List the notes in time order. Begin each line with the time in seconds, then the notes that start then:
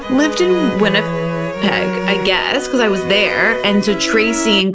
0.00 G#3 G#4 B4 D#5
0.39 F#3
0.79 E3 C#5
1.52 F#3 F#4 A#4
2.30 B3 B4 D#5
3.84 C#4 E4 E5
4.25 A#4